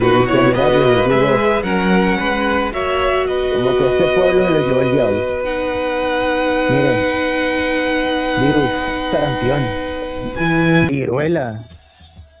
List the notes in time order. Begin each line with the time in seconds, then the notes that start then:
0.00 B2 D#4 F#4 B4
0.26 E4 C#5
0.54 B3 F#4 B4 D#5
0.81 A#3
1.09 G#3 G#4 E5
1.62 F#3 C#4 A#4 F#5
2.18 G#3 B4
2.71 A#3 F#4 C#5 E5
3.24 B3 B4 D#5
5.43 D#4 F#5
10.35 E3 E4 G#5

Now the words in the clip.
yo volteo a mirarlo y les digo como que este pueblo se lo llevó el diablo. Miren, virus, sarampión, viruela,